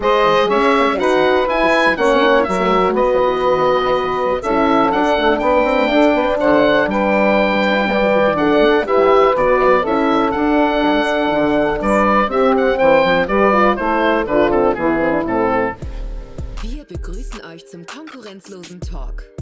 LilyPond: <<
  \new Staff \with { instrumentName = "oboe" } { \time 4/4 \tempo 4 = 122 dis''4 e''4 fis''4 gis''4 | fis''4 e''4 dis''2~ | dis''4 e''4 fis''4 g''4~ | g''4 fis''4 g''2~ |
g''4 fis''4 e''4 d''4 | e''4 fis''2. | d''4 e''8 fis''8 g''4 d''4 | c''4 b'8 a'8 gis'4 a'4 | }
  \new Staff \with { instrumentName = "saxophone" } { \time 4/4 c''4 cis''4 b'2 | cis''4 ais'4 b'2~ | b'4 a'2 b'4 | a'8 b'8 c''4 b'2 |
d''2 b'2 | a'1 | b'4 g'4 c''4 b'4 | a'4 f'4 e'2 | }
  \new Staff \with { instrumentName = "horn" } { \time 4/4 gis'2 fis'4 e'4 | cis'4 fis'2.~ | fis'4 e'4 d'2~ | d'1 |
b'4 a'4 g'4 fis'4 | e'4 d'2.~ | d'4 c'2 g'8 f'8 | e'4 d'8 c'8 b8 c'16 d'16 c'4 | }
  \new Staff \with { instrumentName = "bassoon" } { \time 4/4 gis4 cis'4 dis'4 e'4 | ais4 fis4 b2~ | b4 cis'4 d'8 a8 b8 c'8 | d'4 d4 g2~ |
g4 d'4 e'4 b4 | cis'4 d'2 d4 | g4 c'4 e8 f8 g4 | a4 d4 e4 a,4 | }
>>